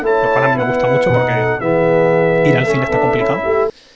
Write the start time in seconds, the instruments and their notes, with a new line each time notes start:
0.00 tuba A3, trombone E4, horn C#5, trumpet A5
0.55 tuba B3, horn B4, trumpet F#5
1.09 tuba B2, trombone D#4
1.33 horn A4
1.59 tuba E3, trombone B3, horn G#4, trumpet E5
2.62 tuba A3, trombone C#4, horn A4
2.88 tuba B3, trombone D4
3.18 tuba C#4, trombone E4
3.43 tuba A3, horn G4